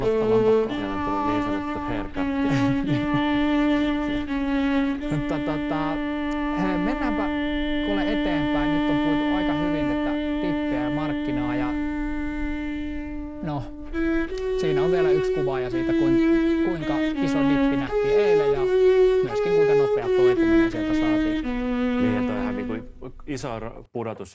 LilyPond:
\new Staff \with { instrumentName = "viola" } { \time 4/4 \tempo 4 = 84 a4 d'2 cis'4 | d'2 cis'4 d'4~ | d'1~ | d'1~ |
d'2.~ d'8 e'8 | fis'2 e'4. dis'8 | cis'4 gis'4 fis'4 gis'4 | fis'8 e'8 dis'4 b2 | }